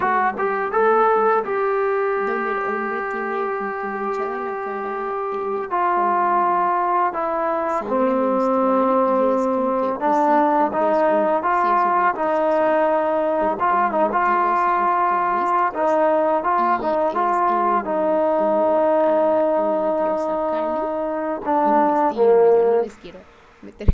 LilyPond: \new Staff \with { instrumentName = "trombone" } { \time 4/4 \tempo 4 = 84 fis'8 g'8 a'4 g'2~ | g'1 | f'2 e'4 c'4~ | c'2 d'4 dis'4 |
f'4 dis'2 f'8 dis'16 f'16~ | f'2 dis'4 f'8 dis'8 | f'4 dis'2.~ | dis'2 d'4 ais4 | }